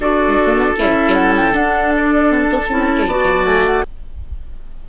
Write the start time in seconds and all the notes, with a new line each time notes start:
0.00 D4 F#4 A4 D5
0.76 C#4 E4 E5
1.14 F#5
1.35 G5
1.53 D4 F#5
1.95 D5
2.32 A5
2.70 C#4 E4
3.07 B3 F#4 D5
3.45 A3 G#5
3.65 F#5